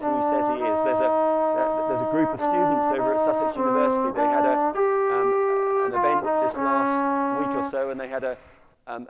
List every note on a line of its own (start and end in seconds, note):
0.00 0.59 D4
0.59 2.37 D#4
2.37 2.96 D4
2.96 3.55 D#4
3.55 4.14 C4
4.16 4.74 D4
4.74 5.93 G4
5.93 6.23 F4
6.24 6.53 D#4
6.54 7.73 C#4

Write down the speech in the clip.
who he says he is. There's a, there's a group of students over at Sussex University. They had a, um, an event this last week or so, and they had a, um,